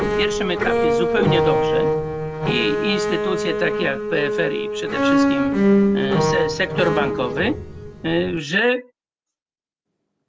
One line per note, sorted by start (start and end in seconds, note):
0.00 0.61 G#3
0.63 1.24 A#3
1.26 2.46 D#3
2.46 4.91 G#3
4.92 5.52 C#4
5.52 6.13 G3
6.14 6.76 D#3
6.76 7.37 G#3